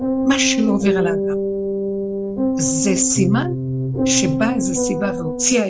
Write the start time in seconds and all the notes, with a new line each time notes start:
0.00 C4
0.82 G3
2.36 C4
3.15 C3
3.97 C4
4.74 B3